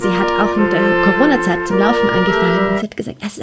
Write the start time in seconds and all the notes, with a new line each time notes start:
0.00 A#3 F4 A#4 D5
0.55 F3 A4 C5
1.68 A#3 A#4 D5
2.27 A3 G4 E5
2.53 G3